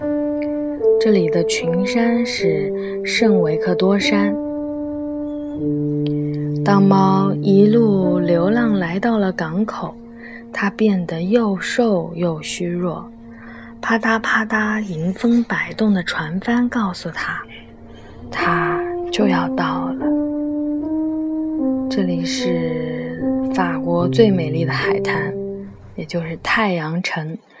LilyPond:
\new Staff \with { instrumentName = "tuba" } { \time 4/4 \tempo 4 = 75 d'4 a4 b4 g4 | a4 d'2 d4~ | d2 d'4 ais4~ | ais1~ |
ais1~ | ais2. f'4 | c'4 d'4 dis'4 c'4 | b4 c'4 c4 g4 | }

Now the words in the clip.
这里的群山是圣维克多山。当猫一路流浪来到了港口，它变得又瘦又虚弱。啪嗒啪嗒，迎风摆动的船帆告诉他，它就要到了。这里是法国最美丽的海滩，也就是太阳城